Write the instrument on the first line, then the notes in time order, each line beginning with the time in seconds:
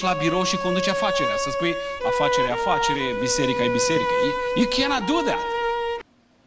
violin
0.00 C#5
2.00 B4
2.50 A#4
2.97 B4
4.99 A#4